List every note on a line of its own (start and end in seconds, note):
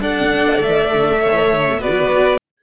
0.00 0.60 D4
0.00 1.80 A4
0.00 1.20 D5
0.00 0.62 F#5
0.62 1.78 A3
0.62 1.82 E5
1.20 1.79 C#5
1.78 2.38 B3
1.78 2.38 F#4
1.78 2.38 B4
1.78 2.38 D5